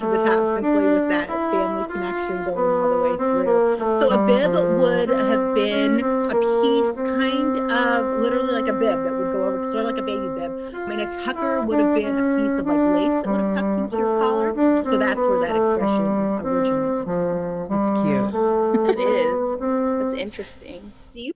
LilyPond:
\new Staff \with { instrumentName = "bassoon" } { \time 4/4 \tempo 4 = 95 a4 d'4 e'4 f'4 | b4 c'8 ais8 a8 g8 f4 | c'4 cis'8 c'8 ais4 c'4~ | c'1~ |
c'4 f'4 e'8 d'8 cis'4 | d'4 g4 a4 d'8 c'8 | b8 a8 g4 c'4 f4 | g4 a4 b4 c'4 | }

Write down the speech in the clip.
to the top simply with that family connection going all the way through. So a bib would have been a piece kind of literally like a bib that would go over sort of like a baby bib. I mean a tucker would have been a piece of like lace that would have tucked into your collar. So that's where that expression originally comes from. That's cute. that is. That's interesting. Do you